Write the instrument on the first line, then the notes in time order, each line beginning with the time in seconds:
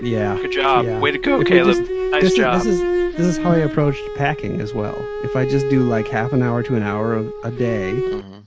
viola
0.00 F#4
1.24 F4
1.87 F#4
2.51 F4
3.13 D#4
3.79 G#4
7.56 F#4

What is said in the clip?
Yeah. Good job. Yeah. Way to go, If Caleb. just- nice this job. is this is this is how I approached packing as well. If I just do like half an hour to an hour of a day, hmm